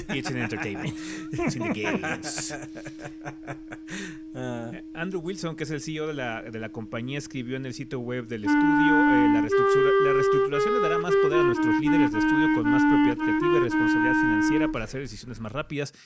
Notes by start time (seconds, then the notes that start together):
0.00 D#4
8.43 D4
9.48 G4
10.50 G#4
11.07 G4
11.31 F4
11.54 D#4
11.83 D4
12.10 D#4
12.61 D4
13.16 D#4
13.39 F4
13.67 D#4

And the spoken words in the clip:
It's in entertainment. It's in the games. Ah. Eh, Andrew Wilson, que es el CEO de la, de la compañía, escribió en el sitio web del estudio, eh, la, reestructura, la reestructuración le dará más poder a nuestros líderes de estudio con más propiedad creativa y responsabilidad financiera para hacer decisiones más rápidas